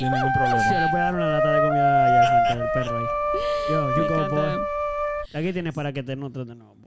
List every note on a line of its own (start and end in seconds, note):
0.00 1.13 G5
1.13 1.70 D#5
1.70 2.54 F5
2.56 2.84 D#5
2.85 5.25 D5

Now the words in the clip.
sin ningún problema. Yo le voy a dar una lata de comida allá al frente del perro ahí. Yo, you Me go, encanta. boy. Aquí tienes para que te nutres de nuevo.